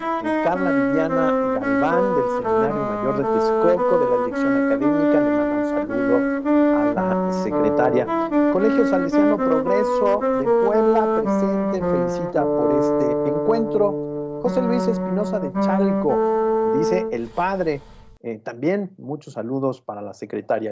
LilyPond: \new Staff \with { instrumentName = "bassoon" } { \time 4/4 \tempo 4 = 112 e'8 dis'8 cis'4 c'4 cis'8 b8~ | b8 a8 gis4 a4 b4 | cis'4 d'2 cis'4 | d'4 fis4 d4 e'8 d'8 |
cis'4 d'8 c'8 b4 c'8 ais8 | a4 g4 f4 d4~ | d2. fis4~ | fis4 g4 a2 | }